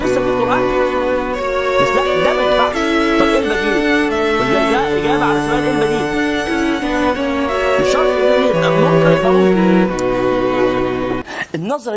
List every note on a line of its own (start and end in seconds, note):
0.00 0.68 B2
0.00 1.37 D4
0.00 1.37 F#4
0.00 1.33 B4
0.72 1.39 B3
1.33 2.74 F#4
1.33 2.01 C#5
1.33 2.37 C#5
1.39 2.03 A#3
2.03 2.72 B3
2.03 2.73 D5
2.37 2.71 B4
2.72 3.41 C#4
2.72 3.41 E4
2.72 6.82 A4
2.72 3.41 E5
3.41 4.43 D4
3.41 4.08 D4
3.41 4.10 F#5
4.08 4.76 A3
4.08 4.78 E5
4.45 4.79 C#4
4.76 6.12 D3
4.76 6.47 D4
4.76 7.47 F#5
6.12 6.47 D4
6.47 6.82 C#4
6.47 6.80 E4
6.80 7.16 B3
6.80 7.14 D4
6.80 7.15 B4
7.15 7.82 A#3
7.15 7.49 C#4
7.15 8.16 C#5
7.47 8.51 F#4
7.47 7.81 E5
7.82 8.50 B3
7.82 8.52 D5
8.16 9.18 B4
8.52 9.20 E3
8.52 9.18 G4
8.52 9.54 C#5
9.18 9.89 F#3
9.18 9.52 F#4
9.18 9.88 A#4
9.54 9.88 E4
9.54 11.22 B4
9.88 11.22 B2
9.88 11.22 D#4
9.88 11.22 F#4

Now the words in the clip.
لسه في قرآن. بس لا ده ما ينفعش. طب إيه البديل؟ ولذلك ده إجابة على سؤال إيه البديل؟ مش شرط يبقى في بديل. منكر يبقى منكر النظرة